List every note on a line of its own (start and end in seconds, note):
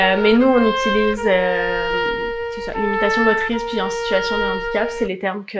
0.00 0.39 A#4
0.39 1.17 C5
1.17 2.72 A#4
2.73 3.51 A4
3.52 5.08 A#4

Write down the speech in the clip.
Mais nous, on utilise ça, limitation motrice puis en situation de handicap, c'est les termes